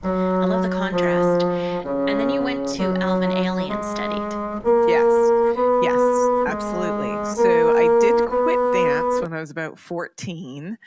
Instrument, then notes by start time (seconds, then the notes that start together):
bassoon
0.03 F#3
0.91 F3
1.83 C#3
2.77 F#3
3.68 G#3
4.64 A#3
5.54 B3
6.47 G#3
7.36 A#3
8.29 B3